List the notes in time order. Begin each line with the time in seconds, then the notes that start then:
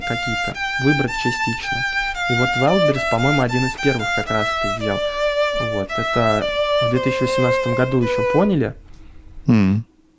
0.00 F5
0.54 G5
1.07 A5
1.62 G5
2.14 F5
2.67 D5
2.94 E5
3.18 F5
3.49 A5
3.77 G5
3.99 F5
4.26 E5
4.80 D5
5.89 E5
6.41 D5
6.94 C5
8.01 B4